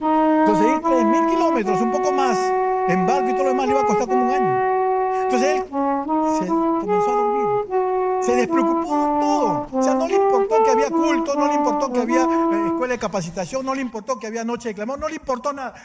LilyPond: \new Staff \with { instrumentName = "saxophone" } { \time 4/4 \tempo 4 = 149 dis'2 e'2 | fis'1~ | fis'4 gis'4 fis'2~ | fis'2 cis'4 dis'4 |
e'4 gis'2 fis'4~ | fis'4 e'4 d'2 | c'4 g'4 a'4 e'4 | d'4. b8 e'2 | }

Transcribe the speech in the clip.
Entonces ir tres mil kilómetros, un poco más, en barco y todo lo demás le iba a costar como un año. Entonces él se comenzó a dormir. Se despreocupó de todo. O sea, no le importó que había culto, no le importó que había eh, escuela de capacitación, no le importó que había noche de clamor, no le importó nada.